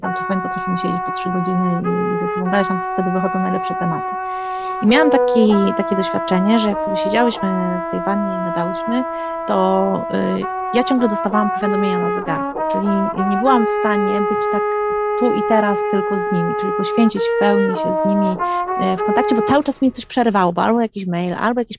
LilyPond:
\new Staff \with { instrumentName = "trombone" } { \time 4/4 \tempo 4 = 98 fis'2. gis'4 | fis'1 | b4 e'2 dis'4 | e'1~ |
e'4 fis'4 e'8 fis'8 gis'4 | cis'8 dis'8 e'8 fis'8 gis'2~ | gis'1 | ais'4 dis'4 f'8 fis'8 gis'4 | }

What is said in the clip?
Tam czasami potrafimy siedzieć po trzy godziny i ze sobą gadać, tam wtedy wychodzą najlepsze tematy. I miałam taki, takie doświadczenie, że jak sobie siedziałyśmy w tej wannie i gadałyśmy, to y, ja ciągle dostawałam powiadomienia na zegarku, czyli nie byłam w stanie być tak tu i teraz tylko z nimi, czyli poświęcić w pełni się z nimi e, w kontakcie, bo cały czas mi coś przerywało, bo albo jakiś mail, albo jakieś